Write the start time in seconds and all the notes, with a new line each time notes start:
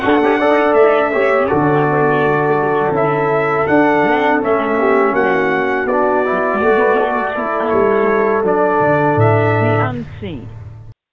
0.00 D4 F#4 A4 F#5
0.22 G4
0.38 A4 D5
0.73 A3 E5
1.12 G4 C#5
1.47 D3 F#4 A4 D5
2.90 C#4 E4 E5
3.67 D4 F#5
4.41 A3 C#4 E5
4.78 G4
5.12 A#3 F#4 F#5
5.85 B3 D4 D5
6.24 E4
6.61 A3 F#4
6.78 B4
6.99 A4
7.35 E4
7.68 G3 C#5
8.42 F#3 D4 D5
8.80 D3
9.15 A2 E5